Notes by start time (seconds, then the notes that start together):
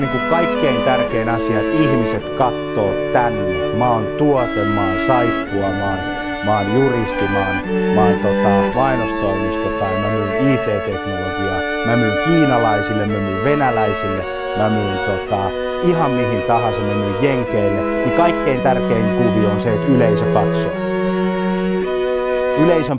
0.00 G#3 B3 B4 E5
0.54 D5
1.08 A3 E4 A4 C#5
2.19 D3 F#4 D5
4.36 C#4 E4 E5
5.45 D4 F#5
6.54 B3 B4
7.10 G5
7.62 F#3 A4 A5
8.17 G3 B4
8.72 A3 E4 C#5
9.82 A4 E5
10.90 D4 D5 F#5
13.08 A3 C#5 E5
14.18 A#3 F#4 F#5
15.26 B3 B4 D#5
16.39 A#3
17.46 G#3 E4 E5
18.54 F#3 F#4 D#5
19.64 E3 G#4 C#5
20.72 F#3 F#4 A#4
21.82 B3 B4 D#5